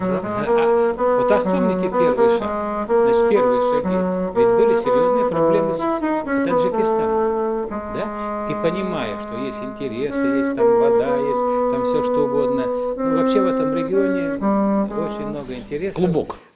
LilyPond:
\new Staff \with { instrumentName = "bassoon" } { \time 4/4 \tempo 4 = 125 fis8 gis8 ais4 b4 fis4 | b8 ais8 gis4 ais4 b4 | fis4 ais4 b4 e4 | e'8 dis'8 cis'8 b8 a2 |
gis1~ | gis4 cis'4 ais4 b4~ | b2. c'4~ | c'4 cis'4 g4 gis4 | }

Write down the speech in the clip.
Да? А, вот а вспомните первый шаг. Значит, первые шаги. Ведь были серьезные проблемы с Таджикистаном да, и понимая, что есть интересы, есть там вода, есть там все что угодно. Ну, вообще в этом регионе очень много интересов. Клубок.